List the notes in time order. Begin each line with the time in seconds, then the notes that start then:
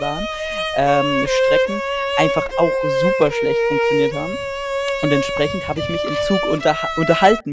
0.00 D#5
0.86 C#5
1.26 C5
1.66 C#5
2.50 C5
3.29 A#4
4.11 C#5
5.76 D5
6.60 E5